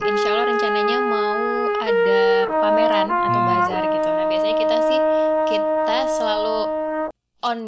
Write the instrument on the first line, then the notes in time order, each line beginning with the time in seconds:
trombone
0.00 G#4
1.85 A#4
2.47 D#4
3.08 F4
3.71 D#4